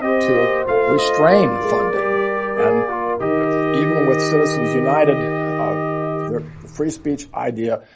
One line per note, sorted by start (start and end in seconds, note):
0.00 0.32 C4
0.00 0.66 G4
0.00 1.27 C5
0.00 0.64 D#5
0.34 0.65 A#3
0.66 1.27 A3
0.66 1.92 F4
0.66 0.97 F5
0.97 1.29 D#5
1.27 1.59 A#3
1.27 6.33 A#4
1.27 3.19 D5
1.61 1.92 G#3
1.92 2.56 G3
1.92 2.57 G4
2.56 3.19 A#3
2.56 2.88 G#4
2.88 3.19 F4
3.19 6.36 D#3
3.19 6.35 G4
3.19 6.35 D#5